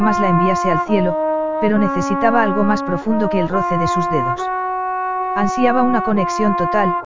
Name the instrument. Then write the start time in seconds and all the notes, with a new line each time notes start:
trombone
0.00 F4
0.87 D#4
1.72 C#4
3.05 D#4
3.52 F4
4.38 F#4
6.15 F4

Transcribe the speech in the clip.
más la enviase al cielo, pero necesitaba algo más profundo que el roce de sus dedos. Ansiaba una conexión total,